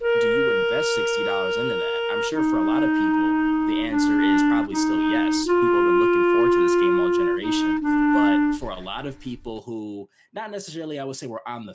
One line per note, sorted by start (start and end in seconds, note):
0.00 2.32 A#4
2.32 3.88 D#4
3.88 4.66 D4
4.70 5.45 D#4
5.45 7.40 F4
7.40 7.79 D#4
7.80 8.58 D4